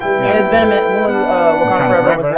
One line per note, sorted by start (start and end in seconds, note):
0.00 0.58 G3
0.00 1.09 E4
0.00 2.17 B4
0.00 1.08 G5
0.58 1.06 A3
1.06 2.15 B3
1.06 2.17 D4
1.06 2.17 F#5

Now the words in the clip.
Yeah. And it's been a minute. When was uh, Wakanda, Wakanda Forever, was Forever?